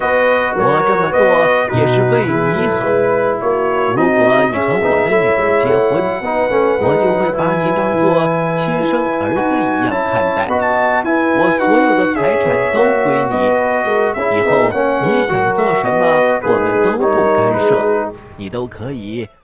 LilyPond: <<
  \new Staff \with { instrumentName = "trumpet" } { \time 4/4 \tempo 4 = 106 dis''4 cis''4 dis''4 b'4~ | b'2 cis''4 dis''4 | e''2 fis''2~ | fis''4 gis''2.~ |
gis''4. a''4 b''16 a''8. gis''8~ | gis''8 fis''4 e''2 dis''8~ | dis''4 e''4 fis''4. e''8 | dis''4 b'4 cis''4 b'4 | }
  \new Staff \with { instrumentName = "horn" } { \time 4/4 b'4 ais'4 b'4 fis'4 | gis'8 a'8 b'4 fis'2 | gis'4 cis''2 b'4~ | b'1~ |
b'4. cis''4 dis''4 b'8~ | b'4. cis''2 b'8~ | b'8 ais'8 gis'4 cis''8 b'8 ais'4 | b'4 dis'4 ais'4 gis'4 | }
  \new Staff \with { instrumentName = "trombone" } { \time 4/4 fis'2. dis'4 | e'2. dis'4 | cis'8 dis'8 e'2 dis'8 cis'8 | dis'4 e'2.~ |
e'8 fis'4 e'4 fis'4 e'8~ | e'8 fis'4 gis'4 fis'4.~ | fis'4 e'8 dis'8 cis'4 fis'4~ | fis'4 gis'4 dis'2 | }
  \new Staff \with { instrumentName = "tuba" } { \time 4/4 b4 fis4 b4 b,4 | e8 fis8 gis4 ais4 c'4 | cis'8 b8 a8 gis8 a8 fis8 b8 a8 | gis8 fis8 e8 fis8 e4. e'8~ |
e'8 dis'4 cis'4 b4 e'8~ | e'8 dis'4 cis'8 b8 ais4 b8~ | b8 gis8 cis'8 b8 ais8 gis8 fis4 | b4 ais8 gis8 g4 gis4 | }
>>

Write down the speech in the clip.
我这么做也是为你好。如果你和我的女儿结婚，我就会把你当做亲生儿子一样看待。我所有的财产都归你，以后你想做什么，我们都不干涉。你都可以